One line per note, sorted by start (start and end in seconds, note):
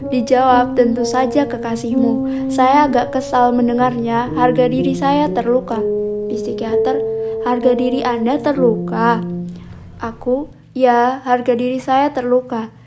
0.00 0.48 C#4
0.50 0.96 C4
0.96 1.90 A#3
1.90 2.85 C4
2.88 3.78 C#4
3.78 4.26 C#3
4.27 4.74 D#3
4.76 5.24 F3
5.25 5.71 F#3
5.71 6.66 G#3
6.67 7.60 A3
7.60 8.55 A#3
8.55 9.50 F3